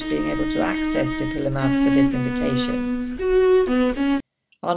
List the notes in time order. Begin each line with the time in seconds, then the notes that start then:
0.00 D#4
1.60 C#4
2.11 B3
3.19 F#4
3.67 B3
3.96 C#4